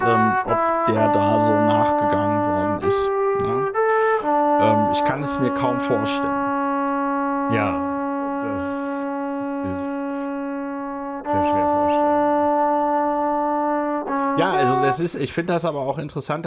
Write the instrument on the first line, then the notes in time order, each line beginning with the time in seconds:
trombone
0.00 F#4
0.48 E4
0.96 D4
2.81 G4
3.74 A4
4.21 D4
5.16 C#4
11.24 D4
14.08 C#4
14.51 F#4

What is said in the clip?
ähm, ob der da so nachgegangen worden ist. Ne? Ähm, ich kann es mir kaum vorstellen. Ja, das ist sehr schwer vorstellbar. Ja, also das ist, ich finde das aber auch interessant,